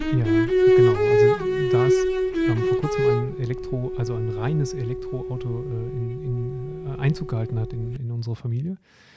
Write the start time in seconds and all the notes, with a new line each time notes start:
0.00 D#4
0.25 E4
0.48 F#4
0.95 G#4
1.39 F#4
2.34 E4
2.57 F#4
2.82 G#4
3.28 F#4